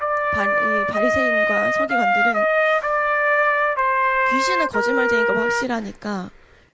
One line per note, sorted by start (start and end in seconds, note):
0.00 0.93 D5
0.93 1.88 D#5
1.89 2.33 F5
2.33 2.81 D#5
2.82 3.77 D5
3.77 4.72 C5
4.73 5.68 A#4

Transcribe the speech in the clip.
바, 이 바리새인과 서기관들은 귀신은 거짓말쟁이가 확실하니까